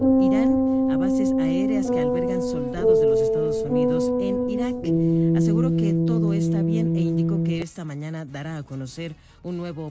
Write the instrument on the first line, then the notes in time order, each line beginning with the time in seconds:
tuba
0.00 C4
1.84 B3
2.79 A3
3.69 B3
4.83 E3